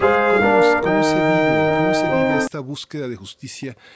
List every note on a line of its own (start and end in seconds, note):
0.00 0.40 G#3
0.00 0.41 G#4
0.00 0.42 C5
0.00 0.84 F5
0.41 0.82 A#3
0.41 0.83 D4
0.41 2.09 A#4
0.82 1.66 D#3
0.82 2.47 D#4
0.82 2.47 G5
1.67 2.09 D#4
2.09 2.47 C4
2.09 2.30 C5
2.30 2.47 A4